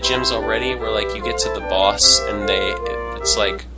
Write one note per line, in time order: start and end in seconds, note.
0.00 0.38 C4
0.00 0.37 E4
0.00 0.77 G4
0.00 0.41 C5
0.37 0.79 B3
0.37 0.77 D4
0.37 0.80 D5
0.79 0.99 A3
0.79 1.19 G4
0.79 1.20 B4
0.79 1.20 E5
1.00 1.20 G3
1.19 1.60 A3
1.19 1.39 F4
1.19 1.60 C5
1.19 1.40 F5
1.40 1.60 E4
1.40 1.58 A5
1.58 2.01 B3
1.58 2.00 D4
1.58 1.99 D5
1.58 1.78 G5
1.80 2.00 F5
1.99 2.16 C4
1.99 2.41 G4
1.99 2.79 C5
1.99 2.40 E5
2.16 2.36 A#3
2.40 2.79 A3
2.40 3.20 F4
2.40 2.80 F5
2.79 3.19 A#3
2.79 3.58 A#4
2.79 3.19 D5
3.19 3.58 G3
3.19 3.58 G4
3.19 3.58 E5